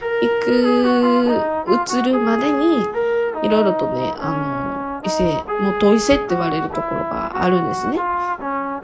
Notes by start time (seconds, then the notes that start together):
0.01 A#4
0.64 G#4
0.84 F#4
1.03 F4
1.27 D#4
1.66 F4
1.88 F#4
2.12 G#4
2.94 A#4
3.34 D#4
4.20 C#4
5.02 D#4
5.47 G#4
6.28 F#4
6.72 E4
7.32 F#4
7.97 F4
8.40 C#4